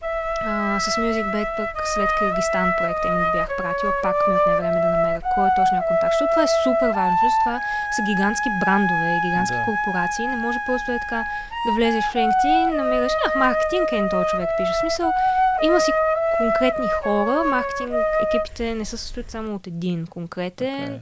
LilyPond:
\new Staff \with { instrumentName = "flute" } { \time 4/4 \tempo 4 = 104 e''2. dis''4 | e''4 dis''4 cis''4 d''4 | e''4 fis''4 e''2 | a''4 gis''2.~ |
gis''1 | ais''8 gis''8 fis''4 dis''2~ | dis''4 e''4 fis''4 dis''4 | e''4 dis''8 cis''4. dis''4 | }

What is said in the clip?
А, с MusicBed пък след Киргистан проекта им бях пратила, пак ми отне време да намеря кой е точния контакт, защото това е супер важно. Също това са гигантски брандове, гигантски да. корпорации. Не може просто е така да влезеш в LinkedIn, намираш, а, маркетинг е този човек пише. В смисъл, има си конкретни хора, маркетинг екипите не се състоят само от един конкретен, okay.